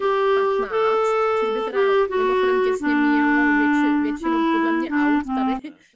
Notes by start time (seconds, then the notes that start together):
0.00 G4
0.70 A4
1.73 G4
2.08 F#4
2.79 D4
4.20 E4
4.87 D4
5.24 C4